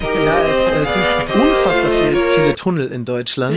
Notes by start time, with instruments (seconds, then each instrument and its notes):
0.00 cello D#4, viola G4, violin A#4 D#5
0.23 cello D4
0.41 cello C4, violin C5
0.64 viola G#4
0.83 cello B3, violin D5 F5
1.27 cello C4, viola G4, violin C5 D#5
1.49 cello A#3
1.66 cello A3, viola F4, violin F5
1.90 violin D#5
2.11 cello A#3, violin A#4 C#5